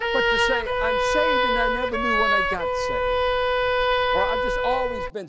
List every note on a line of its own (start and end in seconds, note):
0.00 0.63 A#4
0.65 1.92 B4
1.92 2.56 C#5
2.59 5.10 B4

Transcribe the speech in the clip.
But to say, I'm saved and I never knew when I got saved. Or I've just always been